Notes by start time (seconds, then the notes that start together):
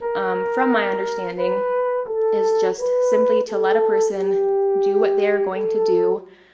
0.00 A#4
1.36 B4
2.06 A4
2.78 B4
3.47 A4
4.13 G4
5.52 A4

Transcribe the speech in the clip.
um, from my understanding, is just simply to let a person do what they're going to do